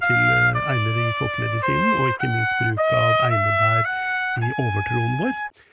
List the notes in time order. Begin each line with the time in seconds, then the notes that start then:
0.01 F5
0.54 D5
1.62 C5
2.19 F#5
2.76 D#5
3.30 E5
3.84 F#5
4.40 G#5